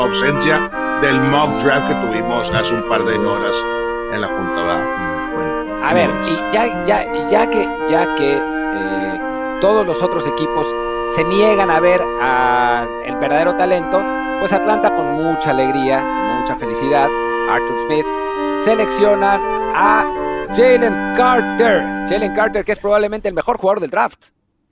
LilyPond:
<<
  \new Staff \with { instrumentName = "flute" } { \time 4/4 \tempo 4 = 85 d''4 dis''4 f''4. dis''8 | d''2 c''4. d''8 | dis''4 f''2 g''4~ | g''4. gis''8 ais''2~ |
ais''2~ ais''8 g''4.~ | g''8 f''4 g''4 a''4 ais''8~ | ais''2~ ais''8 a''4.~ | a''4 g''2. | }
  \new Staff \with { instrumentName = "oboe" } { \time 4/4 ais'8 a'8 g'4 c''4 ais'8 a'8 | ais'2 g'2 | c''2 ais'2~ | ais'4 c''4 d''2~ |
d''2.~ d''8 c''8~ | c''4 ais'4. c''4 d''8~ | d''4. dis''2 d''16 c''16 | d''8 c''8 b'2. | }
  \new Staff \with { instrumentName = "clarinet" } { \time 4/4 g'8 f'8 dis'8 d'8 c'4 f'4~ | f'2 e'4 dis'4~ | dis'2 d'4 dis'4~ | dis'2 f'2~ |
f'2~ f'8 d'4 dis'8~ | dis'8 f'4 dis'2 f'8~ | f'4. g'2~ g'8 | fis'4 d'2. | }
  \new Staff \with { instrumentName = "bassoon" } { \time 4/4 g4 c'8 ais8 a8 g8 f4 | ais2 c'4. ais8 | gis8 g8 gis8 f8 ais4 dis4 | dis'8 d'8 c'4 ais2~ |
ais2~ ais8 b4 c'8~ | c'8 d'4 dis'4 c'4 ais8~ | ais4. dis'8 d'8 c'4 a8 | d'8 d8 g2. | }
>>